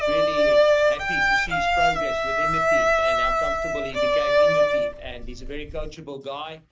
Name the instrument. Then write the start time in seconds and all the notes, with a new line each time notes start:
violin
0.00 D5
0.98 G5
1.50 F5
1.95 E5
3.94 D5